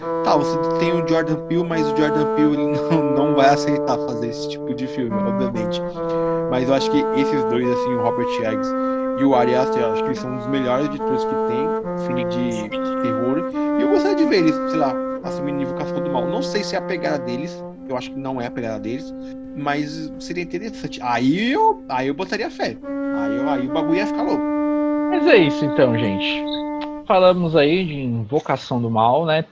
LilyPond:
\new Staff \with { instrumentName = "bassoon" } { \time 4/4 \tempo 4 = 71 e2 a4 d4~ | d2 g8 f8 e4 | a4 b4 c'4 a4 | gis4 a4 f4 c'4 |
d'4 c'4 f2~ | f4 c'2.~ | c'2. cis'4 | d'1 | }